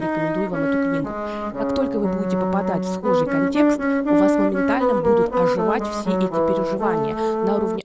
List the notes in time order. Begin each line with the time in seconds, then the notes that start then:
0.00 D#4
0.52 C#4
1.03 G#3
1.52 C#3
2.02 F#3
3.01 B3
3.25 C#4
3.53 D4
3.78 C#4
4.05 D4
4.52 C#4
4.77 B3
5.02 A#3
5.31 B3
5.56 A3
5.78 G#3
6.04 F#3
6.30 E3
6.78 A3